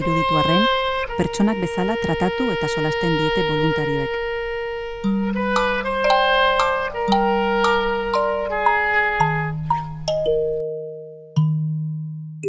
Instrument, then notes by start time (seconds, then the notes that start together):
oboe
0.00 C5
1.08 A#4
5.34 B4
5.84 C5
6.94 A#4
8.50 G#4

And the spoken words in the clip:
iruditu arren, pertsonak bezala tratatu eta solasten diete voluntarioek.